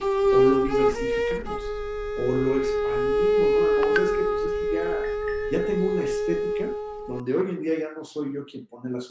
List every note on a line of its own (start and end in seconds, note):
0.00 0.69 G4
0.69 0.93 G#4
0.94 1.42 A#4
1.45 7.20 G#4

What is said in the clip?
o lo diversificamos, o lo expandimos, ¿no? A es que, pues es que ya, ya tengo una estética donde hoy en día ya no soy yo quien pone las